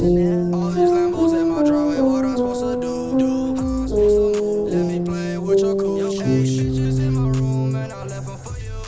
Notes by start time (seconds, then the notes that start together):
0.00 F3
0.75 F4
1.17 E4
1.55 D4
1.96 C4
2.33 B3
3.11 C4
3.90 G#3
4.70 F3
5.47 G3
6.24 C3